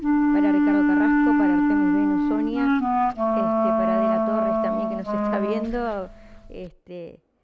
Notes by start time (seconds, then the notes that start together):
0.00 D4
2.51 C#4
2.80 B3
3.15 A3
5.02 G#3